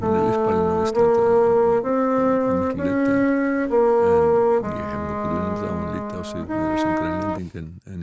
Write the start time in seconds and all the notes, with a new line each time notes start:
0.00 A3
0.94 A#3
1.82 C4
2.77 C#4
3.69 A#3
4.62 G#3
6.47 D#4